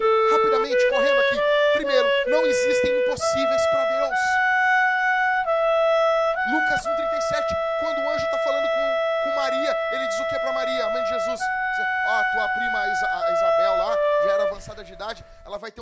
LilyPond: \new Staff \with { instrumentName = "clarinet" } { \time 4/4 \tempo 4 = 132 a'4. b'8 cis''4 d''4 | cis''4 b'2 e''4~ | e''4 fis''2. | e''2 fis''4 e''4~ |
e''1~ | e''1~ | e''4 fis''2.~ | fis''4 e''4. d''4. | }